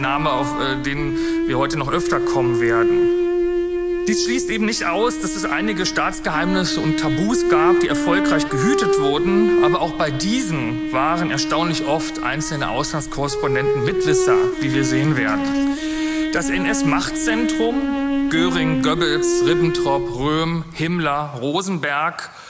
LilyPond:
\new Staff \with { instrumentName = "viola" } { \time 4/4 \tempo 4 = 95 d'4. e'4. f'4~ | f'2.~ f'8 dis'8~ | dis'2 d'8 dis'4 f'8~ | f'8 d'4 g'4 f'4 dis'8~ |
dis'1~ | dis'4 gis'4 fis'4 dis'4 | cis'4 dis'4 cis'4 dis'4 | cis'4 c'4 f'2 | }